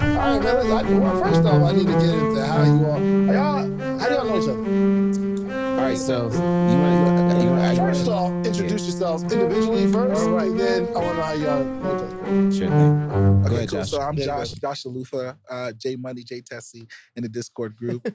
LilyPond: \new Staff \with { instrumentName = "double bass" } { \time 4/4 \tempo 4 = 142 d'8 cis'8 b8 a8 g8 fis8 e8 d8 | g8 e8 a4 d4 g4~ | g4 c'8 b8 a4 g4~ | g4 c'2 f4~ |
f1~ | f2 ais8 a8 g4 | a4 ais4 dis'4 c'4 | fis4 g4 d4 g,4 | }